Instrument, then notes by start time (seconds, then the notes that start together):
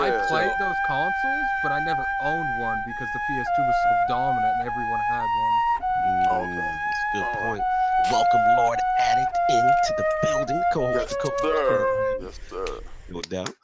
flute
0.00 G5
2.88 G#5
3.46 F5
4.05 F#5
4.65 G#5
5.19 A#5
5.80 F#5
6.38 G#5
7.56 F#5
8.11 F5
8.71 F#5
9.31 F5
9.86 D#5
10.46 F5
10.76 D#5
11.08 C#5
11.64 C5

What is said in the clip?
I played So- those consoles, but I never owned one because the PS2 was so dominant and everyone had one. Mm, Okay. That's a good All right. point. Welcome, Lord Addict, into the building. Co-host, yes co-host. sir yes sir No doubt.